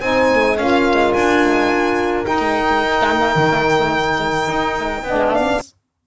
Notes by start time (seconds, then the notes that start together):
0.00 C4 D#4 C5 G#5
0.56 C#4 F4 A#4 F5
1.13 D4 G#5
2.23 D#4 G5
3.36 D#3
4.48 D#4
5.02 B3 D4 D#5
5.33 D5 F5